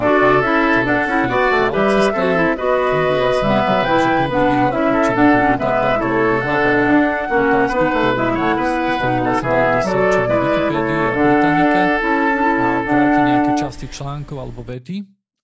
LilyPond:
<<
  \new Staff \with { instrumentName = "flute" } { \time 4/4 \tempo 4 = 140 d''4 e''4 fis''2 | e''2 dis''2 | e''4 g''4 fis''4 e''4 | fis''4 e''4 cis''4 fis''4~ |
fis''2. e''8 fis''8~ | fis''2 e''4 d''4~ | d''4 cis''4 fis''2 | a''2 fis''2 | }
  \new Staff \with { instrumentName = "oboe" } { \time 4/4 a'2. d''4 | b'4 a'4 b'2~ | b'2.~ b'8 a'8~ | a'4 b'4 a'2~ |
a'4 fis'4 b'4. cis''8 | b'4. a'8 gis'4 a'4 | b'4 a'2.~ | a'1 | }
  \new Staff \with { instrumentName = "clarinet" } { \time 4/4 fis'4 e'4 d'8 e'8 fis'4 | g'4 fis'8 e'8 fis'2 | b4 e'4 d'4 e'4 | d'8 cis'8 b4 e'4 d'4~ |
d'4 cis'4 dis'4 e'4~ | e'4 dis'4 b4 fis'4 | e'2 d'2 | e'8. d'16 e'4 d'2 | }
  \new Staff \with { instrumentName = "bassoon" } { \time 4/4 d'4 cis'4 d'8 cis'8 b8 a8 | g4 c'4 b2 | g8 fis8 e4 b4 cis'4 | d'4 gis4 a4 d4 |
d'4 ais4 b8 a8 gis8 a8 | b4 b,4 e4 fis4 | gis4 a4 d4 d'4 | cis'2 d'2 | }
>>